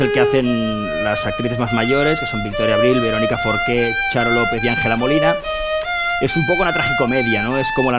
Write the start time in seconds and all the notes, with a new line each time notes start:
0.00 G#4
0.43 D#5
1.66 F5
2.52 D5
2.91 D#5
3.34 F5
3.76 G5
4.16 F5
4.56 G5
4.99 D5
5.43 D#5
5.83 F5
6.27 G5
6.67 F5
7.07 G5
7.50 A5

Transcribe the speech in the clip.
el que hacen las actrices más mayores, que son Victoria Abril, Verónica Forqué, Charo López y Ángela Molina es un poco una tragicomedia, ¿no? Es como la